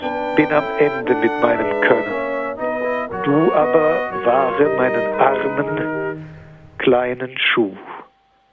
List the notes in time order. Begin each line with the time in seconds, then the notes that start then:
0.00 B3 D4 B4 G5
0.52 C#4 E4 A4
1.02 D4 F#5
1.54 G#3 B4 E5
2.06 A#3 C#4 C#5
2.56 B3 D#4 B4 D#5
2.83 E4
3.08 F#3 F#4 A#4 C#5
3.58 B3 B4 D#5
4.10 F#3 A#4 C#5
4.36 F4
4.63 G3 D#4 D#5
5.12 G#3 B4
5.36 G#4
5.66 D#3 A#4
5.91 G4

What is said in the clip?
bin am Ende mit meinem Können. Du aber wahre meinen armen, kleinen Schuh.